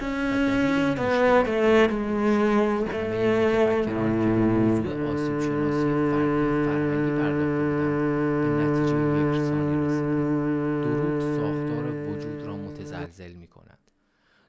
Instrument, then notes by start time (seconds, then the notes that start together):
cello
0.00 C#4
0.97 B3
1.45 A3
1.89 G#3
2.92 A3
3.87 A2
4.85 D3